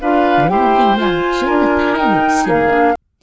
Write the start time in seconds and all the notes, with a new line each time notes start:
0.00 D4 F4 B4 F5
0.47 E4 G4 C5 G5
0.96 F4 G#5
1.45 D4 A#4
1.96 D#4 G5
2.43 A#3 G#4 F5
2.69 D4